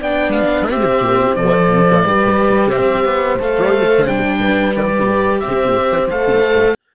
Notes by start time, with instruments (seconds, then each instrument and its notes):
0.00 cello B3, viola D4, horn D5, oboe G5
0.32 oboe F5
0.70 cello C4, viola G4, horn C5, oboe E5
1.35 cello F3, viola A4, oboe D5
2.05 cello G3, viola G4, horn B4
2.70 cello C4, horn C5, oboe E5
3.05 cello B3
3.39 cello A3, viola A4, oboe F5
4.06 cello G3, viola D4, oboe G5
4.39 horn B4
4.75 viola G4, oboe D5
5.39 cello C4, horn C5, oboe E5
6.10 cello A3, viola A4, oboe F5